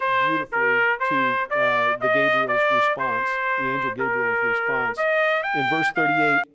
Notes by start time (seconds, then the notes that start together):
0.00 C5
0.52 A#4
0.99 C5
1.50 D5
2.00 D#5
2.47 D5
2.98 C5
3.98 A#4
4.96 D#5
5.43 G5
5.95 F5